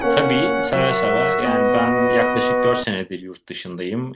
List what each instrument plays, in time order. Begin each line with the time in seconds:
0.00 tuba A#3, trombone C#4, horn C#5, trumpet F#5
0.72 tuba F#3, trombone F#4, horn A#4, trumpet E5
1.41 tuba B3, horn B4, trumpet D#5